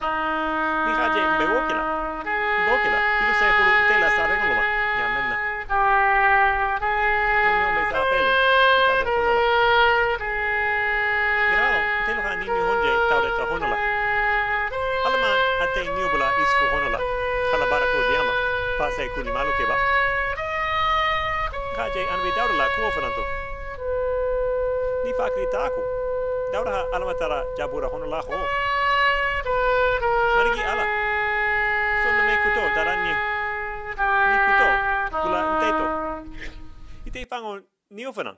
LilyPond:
\new Staff \with { instrumentName = "oboe" } { \time 4/4 \tempo 4 = 53 dis'2 gis'2~ | gis'4 g'4 gis'4 c''4 | ais'4 gis'2 ais'4 | gis'4 c''4 cis''4 b'4~ |
b'4 cis''4 dis''4 cis''4~ | cis''4 b'2.~ | b'4 cis''4 b'8 ais'8 gis'4~ | gis'2 g'4 dis'4 | }